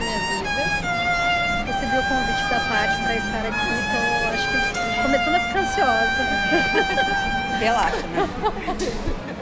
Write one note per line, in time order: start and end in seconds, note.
0.00 0.41 A#5
0.44 0.82 G#5
0.82 1.64 F5
1.66 3.51 G5
3.51 4.31 G#5
4.31 4.72 G5
4.74 5.56 F5
5.56 8.23 G5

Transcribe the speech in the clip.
minha vida. Recebi o convite da Paty para estar aqui, tô acho que começando a ficar ansiosa. Relaxa, né?